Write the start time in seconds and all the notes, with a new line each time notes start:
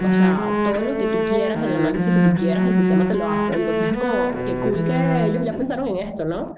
0.00 F#3
0.35 G#3
0.76 A3
1.54 D#3
1.96 F3
2.37 F#3
3.13 G#3
3.55 A3
3.94 B3
4.33 B2
4.73 E3